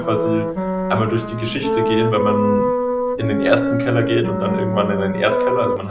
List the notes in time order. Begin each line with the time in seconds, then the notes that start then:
0.00 E3
0.54 F#3
1.04 G#3
1.61 A3
2.12 B3
3.16 C#4
4.22 F#3
5.26 B3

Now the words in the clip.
quasi einmal durch die Geschichte gehen, wenn man in den ersten Keller geht und dann irgendwann in den Erdkeller. Also man